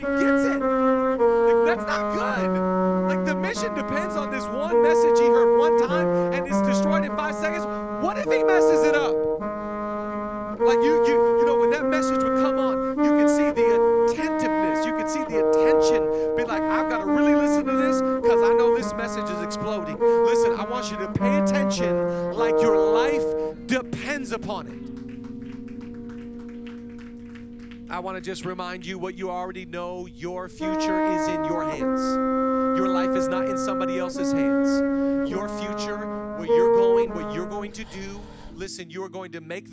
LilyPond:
\new Staff \with { instrumentName = "bassoon" } { \time 4/4 \tempo 4 = 51 cis'8 c'8 ais8 gis8 fis4 gis4 | ais4 f8 g8 gis4 dis4 | gis4 ais4 c'4 d'8 ais8 | dis'4 dis4 dis'8 d'8 c'8 ais8 |
gis4 ais8 gis8 g8 f8 dis4 | ais1~ | ais2 dis'4 c'4~ | c'4 cis'4 gis4 ais8 gis8 | }